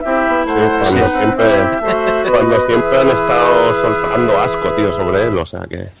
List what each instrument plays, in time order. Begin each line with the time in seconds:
0.00 bassoon C4, clarinet E4, oboe G4, flute E5
0.27 bassoon B3
0.45 bassoon A3, oboe C5, flute F#5
0.89 bassoon B3, clarinet D#4, oboe B4
1.12 bassoon C4
1.36 clarinet E4, oboe G4, flute E5
1.80 bassoon A3, clarinet F#4, oboe C5
2.24 bassoon B3, oboe B4, flute D#5
2.68 bassoon E3, clarinet G#4, flute E5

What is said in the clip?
pero sí, cuando, siempre, cuando siempre han estado soltando asco, tío, sobre él, o sea que...